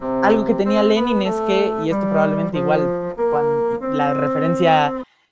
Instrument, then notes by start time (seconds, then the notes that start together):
bassoon
0.00 C3
0.64 C4
0.95 B3
1.23 A3
1.89 G3
2.51 F3
3.16 A#3
3.79 C4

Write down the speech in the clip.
algo que tenía Lenin es que, y esto probablemente igual, cuando la referencia